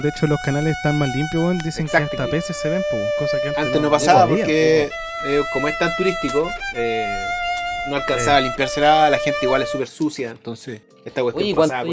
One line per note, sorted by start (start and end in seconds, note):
0.00 1.84 F#5
1.87 4.90 D5
4.90 6.43 E5
6.43 6.58 F5
6.60 6.74 G5
6.74 7.96 F5
7.96 8.57 E5
8.59 9.80 D5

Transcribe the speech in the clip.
De hecho, los canales están más limpios, weón. Dicen que hasta peces se ven, pues, cosa que antes, antes no, no pasaba había, porque, eh, como es tan turístico, eh, no alcanzaba Eh. a limpiársela, la gente igual es súper sucia, entonces esta cuestión Oye, ¿y pasaba ¿cuánto